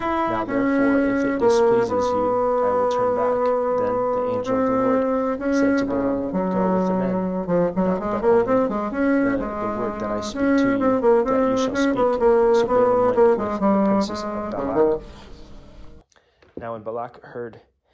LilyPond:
\new Staff \with { instrumentName = "bassoon" } { \time 4/4 \tempo 4 = 128 e'4 cis'2 ais4 | b1~ | b4. c'2 cis'8~ | cis'8 cis4 fis2~ fis8 |
f8 fis8 gis8 ais8 c'8 gis8 cis'4 | gis2 cis'4 c'8 ais8 | c'4 cis'8 b8 ais4 b4 | ais8 gis8 g4 gis4 cis8 dis8 | }